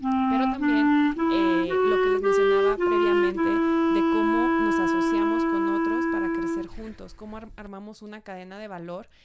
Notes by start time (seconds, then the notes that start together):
0.00 C4
0.58 D4
1.15 E4
1.67 F#4
2.20 G4
2.76 F4
3.34 E4